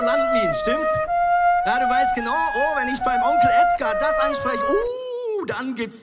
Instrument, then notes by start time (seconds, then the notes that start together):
flute
0.00 E5
0.52 D#5
1.07 F5
1.61 F#5
2.15 G#5
2.98 F#5
3.23 F5
3.80 D#5
4.29 C#5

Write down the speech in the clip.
Landminen, stimmt's? Ja, du weißt genau, oh, wenn ich beim Onkel Edgar das anspreche, uh, dann gibt's